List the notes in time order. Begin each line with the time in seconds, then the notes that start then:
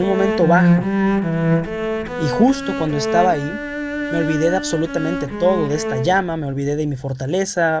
0.00 A3
0.42 F3
0.81 G3
1.22 E3
1.65 A3
2.07 B3
2.50 C#4
2.89 A3
3.30 D4
4.86 C#4
5.30 G#3
5.70 A3